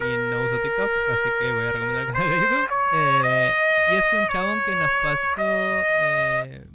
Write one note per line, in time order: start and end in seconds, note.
0.00 2.14 A#4
2.14 2.67 C5
2.69 3.22 C#5
3.22 4.29 D#5
4.29 5.36 C#5
5.37 6.44 D#5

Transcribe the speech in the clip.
y no uso TikTok, así que voy a recomendar el canal de YouTube. Eh, y es un chabón que nos pasó, eh,